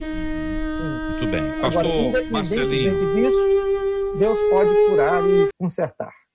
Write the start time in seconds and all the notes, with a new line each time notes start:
0.00 D#4
2.55 G4
4.23 G#4
5.08 G4